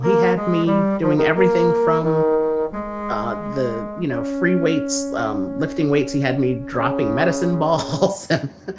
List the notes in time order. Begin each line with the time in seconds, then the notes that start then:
0.03 A#3
0.36 G#3
0.65 G3
1.02 F3
1.16 D#3
1.35 A#3
2.02 D#3
2.72 G#3
4.05 C#4
6.72 C#3